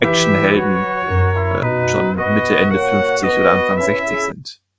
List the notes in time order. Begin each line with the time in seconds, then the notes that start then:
0.00 E3 G4 B4 E5
0.53 F#3 F#4 C#5
1.07 F#2 A#4
1.35 E4
1.61 B2 D#4 F#4 B4
2.14 B3 F#4 B4 D#5
2.69 A#3 C#5 F#5
3.22 B3 B4 D#5
3.76 C#4 E4 E5
4.06 G#4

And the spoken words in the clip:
Actionhelden schon Mitte, Ende 50 oder Anfang 60 sind.